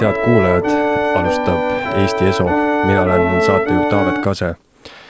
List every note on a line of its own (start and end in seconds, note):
0.00 0.61 C#4
0.00 0.60 E4
0.00 1.23 A4
0.00 0.61 E5
0.60 1.81 D4
0.60 1.23 D4
0.60 1.24 F#5
1.23 1.84 B3
1.23 1.83 B4
1.23 2.45 G5
1.84 2.46 C#4
1.84 2.45 E4
1.84 4.24 A4
2.45 3.06 D4
2.45 3.06 F#5
3.06 3.65 A3
3.06 3.65 C#4
3.06 3.66 E5
3.65 4.24 D4
3.65 3.93 D4
3.65 4.24 F#5
3.93 4.23 C#4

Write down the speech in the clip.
head kuulajad, alustab Eesti Eso, mina olen saatejuht Taavet Kase.